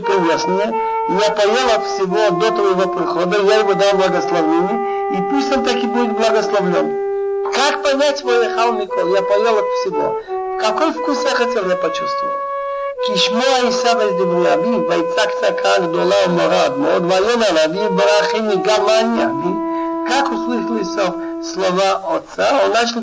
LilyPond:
\new Staff \with { instrumentName = "saxophone" } { \time 4/4 \tempo 4 = 88 ais'4 a'4 g'4 f'4~ | f'4 g'2.~ | g'1 | fis'4 b'4. a'8 fis'4 |
b'4 cis''2 b'4~ | b'1~ | b'2 ais'4 fis'4 | e'1 | }